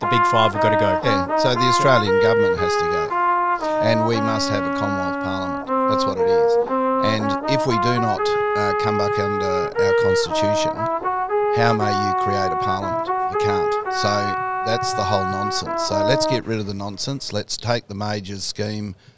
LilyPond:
\new Staff \with { instrumentName = "trombone" } { \time 4/4 \tempo 4 = 117 f'4 dis'4 cis'8 dis'8 f'4 | ais'4 gis'4 f'4 dis'4 | cis'2. c'4 | ais4 c'4 cis'8 dis'8 f'8 fis'8 |
gis'2. ais'4 | dis'4 e'8 fis'8 gis'4 fis'4~ | fis'4 e'8 fis'8 gis'4 fis'4~ | fis'2~ fis'8 e'8 dis'4 | }